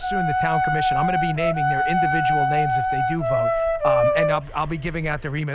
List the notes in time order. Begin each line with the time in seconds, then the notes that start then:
0.00 F#5
1.36 E5
1.53 F#5
3.18 E5
3.80 D5